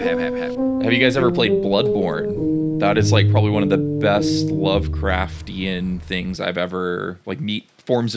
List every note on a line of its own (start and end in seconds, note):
0.00 0.56 B3
0.56 1.15 C4
1.17 1.46 F3
1.46 1.76 G3
1.76 2.35 G#3
2.37 2.96 D#3
2.96 3.52 G#2
3.52 4.11 D3
4.15 4.73 D#3
4.73 5.32 D#2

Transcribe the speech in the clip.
have you guys ever played Bloodborne? That is like probably one of the best Lovecraftian things I've ever like meet forms